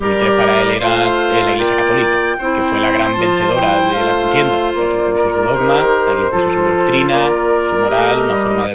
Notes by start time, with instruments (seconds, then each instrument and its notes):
0.00 bassoon G3, clarinet G4, oboe A#4, flute D5
0.78 bassoon A3, clarinet F4, oboe C5, flute F5
1.57 bassoon A#3, oboe D5, flute G5
2.38 bassoon C4, clarinet E4, oboe C5
3.12 bassoon F3, clarinet F4, flute A5
3.55 clarinet E4, flute G5
3.92 bassoon A3, clarinet F4, flute F5
4.74 bassoon A#3, flute D5
5.15 oboe A#4
5.53 bassoon D#3, clarinet G4, flute C5
6.31 bassoon F3, clarinet F4, oboe A4
7.11 bassoon A#3, oboe A#4, flute D5
7.86 clarinet G4, flute D#5
7.93 bassoon A3
8.28 bassoon G3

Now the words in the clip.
buitres para él eran eh, la Iglesia Católica que fue la gran vencedora de la contienda, la que impuso su dogma, la que impuso su doctrina, su moral, una forma de